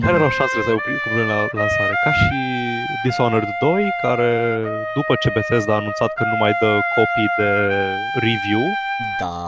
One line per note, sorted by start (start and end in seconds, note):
0.02 0.76 C5
0.76 1.53 D5
1.56 1.92 D#5
1.92 2.30 F5
2.30 3.07 G5
3.08 4.62 F5
4.63 6.16 D#5
6.16 7.69 F5
7.69 9.23 G5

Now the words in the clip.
Care erau șansele să aibă pri- probleme la lansare? Ca și Dishonored 2, care după ce Bethesda a anunțat că nu mai dă copii de review, Da.